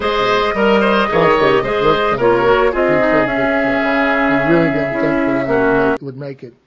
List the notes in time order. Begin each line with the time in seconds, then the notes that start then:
0.00 G#3 G#4 C5 D#5
0.53 G3 A#4
0.80 C5
1.08 D#3 G#4 C#5
1.39 G4
1.63 G#3 G#4 C5
2.17 A#3 F4 A#4 C#5
2.43 F#4
2.71 C4 F4 G#4 D#5
2.98 D#4
3.25 C#4 E5
3.82 C#3
4.90 C#4 E4
5.44 A#3 C#4 F#4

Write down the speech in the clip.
the counselor that worked on me he said that uh, he really didn't think that I was make would make it.